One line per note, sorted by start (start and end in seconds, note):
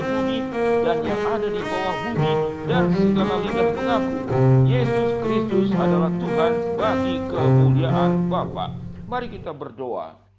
0.00 0.52 C4
0.52 1.05 A#3
1.07 1.60 G#3
1.62 2.16 D#4
2.16 2.70 D#3
2.70 2.92 F3
2.92 3.19 G3
3.22 3.48 G#3
3.49 3.75 A#3
3.75 4.29 C4
4.31 4.84 C3
4.84 5.23 A#3
5.23 5.49 A3
5.49 5.72 G3
5.72 6.26 F3
6.26 6.79 A#3
6.81 7.35 C4
7.37 7.89 C3
7.89 8.43 F3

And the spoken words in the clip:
bumi dan yang ada di bawah bumi dan segala lidah mengaku Yesus Kristus adalah Tuhan bagi kemuliaan Bapa. Mari kita berdoa.